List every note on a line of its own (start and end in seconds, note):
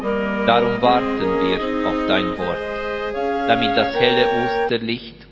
0.00 0.79 G3
0.00 0.81 A#3
0.00 0.80 A#4
0.00 3.12 D#5
0.81 1.19 G#3
0.81 1.20 C4
0.81 2.37 G#4
1.19 1.57 A#3
1.19 1.60 C#4
1.59 2.36 C4
1.59 2.35 D#4
2.35 3.14 G#3
2.35 3.91 G#4
2.35 3.13 C5
3.13 3.92 C#4
3.13 4.69 C#5
3.13 3.91 F5
3.92 4.69 A#3
3.92 4.69 A#4
3.92 4.69 G5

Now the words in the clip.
Darum warten wir auf dein Wort, damit das helle Osterlicht